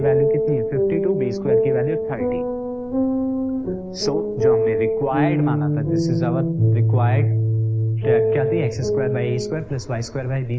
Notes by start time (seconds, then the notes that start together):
0.00 A3
0.73 G3
1.44 A3
2.18 B3
2.91 C4
3.65 F#3
4.00 G#3
4.38 A3
5.10 D3
5.85 E3
6.57 A2
8.02 A3
8.81 G#3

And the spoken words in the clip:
वैल्यू कितनी है? फिफ्टी टू बी स्क्वायर की वैल्यू थर्टी सो जो हमने रिक्वायर्ड माना था दिस इज़ अवर रिक्वायर्ड क्या थी? X square by A square plus Y square by B